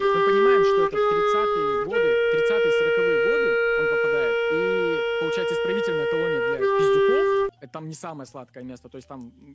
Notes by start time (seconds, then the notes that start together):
0.00 G4
0.92 G#4
1.90 A#4
6.58 G4